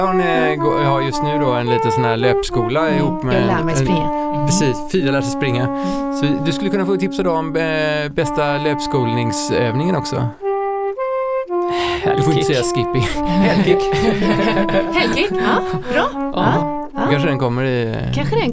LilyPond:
\new Staff \with { instrumentName = "saxophone" } { \time 4/4 \tempo 4 = 110 fis'4 e'4 d'4 a'4 | g'8 f'8 dis'4 e'4 d'4~ | d'4 cis'2.~ | cis'2. d'4~ |
d'2. g'4 | c''4 f'4 g'4 f'4 | d'4 g'4 e'2 | fis'4 b8 cis'8 d'4 cis'4 | }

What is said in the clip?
hon eh, går, har just nu då en liten sån här löpskola Mm, ihop med jag lär mig en- springa. Precis, Frida lär sig springa. Mm. Så du skulle kunna få tipsa då om eh, bästa löpskolningsövningen också. Du får inte säga skipping. Hellkick. Helgkick, ja, bra. Ja. Ja. Kanske den kommer i... Kanske den